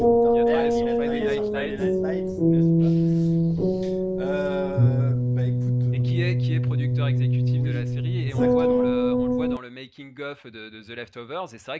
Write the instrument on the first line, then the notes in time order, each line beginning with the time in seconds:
tuba
0.00 A#3
1.19 G#3
1.78 F#3
2.37 E3
3.60 F#3
4.76 B2
8.37 B3